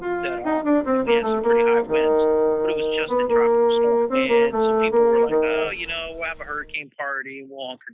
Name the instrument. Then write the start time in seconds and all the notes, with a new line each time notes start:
bassoon
0.00 F4
0.44 D#4
0.64 D4
0.84 C4
1.06 A#3
1.21 A3
1.42 A#3
1.88 D#3
3.07 B3
3.27 A#3
4.09 C4
4.28 A#3
4.51 A3
4.91 A#3
5.28 D#3